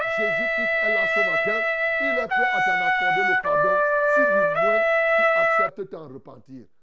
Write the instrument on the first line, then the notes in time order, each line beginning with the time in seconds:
trumpet
0.00 E5
2.30 F#5
3.43 D5
4.54 E5